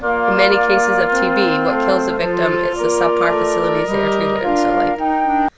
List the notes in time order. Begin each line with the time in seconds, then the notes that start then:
0.00 A#3 F4 D5
1.10 C4 C5
1.69 A3
2.20 F3 F4 A4
2.75 A#3 A#4 D5
3.27 A3
3.86 G3 G4 D#5
4.40 D4 F4 F5
4.97 D#4 G5
5.25 D4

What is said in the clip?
In many cases of TB, what kills the victim is the subpar facilities they are treated in. So, like